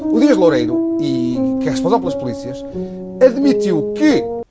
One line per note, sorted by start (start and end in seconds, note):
0.00 0.68 D#4
0.68 1.34 E4
1.34 2.02 C4
2.04 2.72 C#4
2.73 3.41 F#3
3.41 4.09 G#3
4.09 4.43 A#3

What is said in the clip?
o Dias Loureiro, e, que é responsável pelas polícias, admitiu que